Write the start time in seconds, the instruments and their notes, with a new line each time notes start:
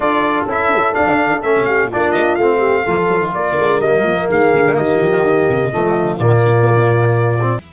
0.00 tuba D4, trombone F4, horn A4, trumpet D5
0.46 tuba C#4, trombone E4, trumpet E5
0.93 trombone D4, tuba D4, trumpet F5
1.42 tuba A3, trombone C#4, trumpet E5
1.65 horn G4, trumpet F5
1.91 tuba A#3, trombone D4, horn F4, trumpet D5
2.11 trumpet D#5
2.35 tuba A3, trombone C4, trumpet F5
2.58 horn G4
2.82 tuba F3, trombone F4, horn A4
3.33 tuba A#3, horn A#4, trumpet D5
3.58 tuba G#3
3.80 tuba G3, trombone A#3, trumpet D#5
4.03 tuba F3
4.27 tuba D#3, horn G#4, trumpet F5
4.53 tuba D3
4.76 tuba D#3, horn G4, trumpet D#5
5.01 tuba F3
5.22 tuba D#3
5.49 tuba C3
5.71 tuba F3, trombone A3, horn F4
6.18 tuba A#2, trombone A#3, trumpet D5
7.40 trombone C4